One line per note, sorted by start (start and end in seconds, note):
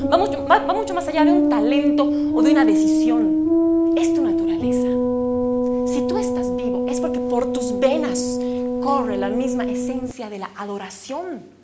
0.00 1.14 C#4
1.14 2.30 D4
2.30 3.45 D#4
3.45 4.60 E4
4.60 10.08 B3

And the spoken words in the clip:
va mucho, más allá de un talento o de una decisión. Es tu naturaleza. Si tú estás vivo es porque por tus venas corre la misma esencia de la adoración.